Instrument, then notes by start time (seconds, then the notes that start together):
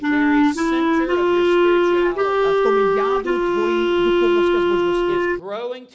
clarinet
0.00 D4
0.55 E4
1.07 F4
2.15 G4
3.24 F4